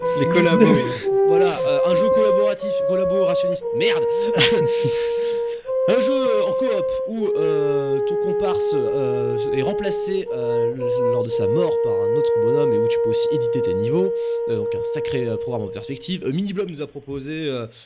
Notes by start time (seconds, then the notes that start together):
0.00 B4
1.01 G4
1.55 C5
2.58 C#5
3.61 A#4
5.64 C5
7.16 G#4
10.25 A#4
10.78 B4
11.29 A#4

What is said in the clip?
Les collabos. voilà, euh, un jeu collaboratif, collaborationniste. Merde Un jeu en coop où euh, ton comparse euh, est remplacé euh, lors de sa mort par un autre bonhomme et où tu peux aussi éditer tes niveaux. Euh, donc un sacré euh, programme en perspective. Euh, Miniblob nous a proposé euh,